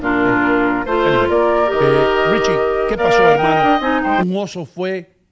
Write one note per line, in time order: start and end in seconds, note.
0.00 0.85 A#2
0.00 0.86 D4
0.00 0.85 F4
0.00 0.85 A#4
0.85 1.28 A3
0.85 1.66 F4
0.85 1.27 C5
0.85 1.28 C5
1.28 1.71 A#3
1.28 2.97 A#4
1.28 1.70 D5
1.66 2.97 D#3
1.66 2.92 G4
1.66 2.97 D#5
2.95 3.39 A#3
2.95 3.79 A#4
2.95 3.37 D5
2.95 3.37 F5
3.37 3.62 D#4
3.37 4.01 D#5
3.37 3.79 G5
3.62 3.80 D4
3.80 4.01 C4
3.80 4.23 D#4
3.80 4.02 G#5
4.02 4.23 G#3
4.02 4.23 C5
4.02 4.23 G5